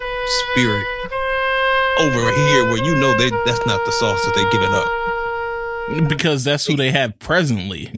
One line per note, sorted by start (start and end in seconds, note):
0.00 1.09 B4
1.10 2.20 C5
2.20 2.75 B4
2.77 3.30 C5
3.30 6.18 A#4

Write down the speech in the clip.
spirit over here where you know they that's not the sauce that they're giving up. because that's who they have presently.